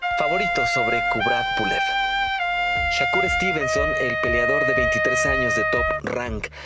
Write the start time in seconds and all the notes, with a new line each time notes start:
0.02 F5
1.20 G5
2.39 F5
3.60 D#5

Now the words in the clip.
favorito sobre Kubrat Pulev. Shakur Stevenson, el peleador de 23 años de top rank,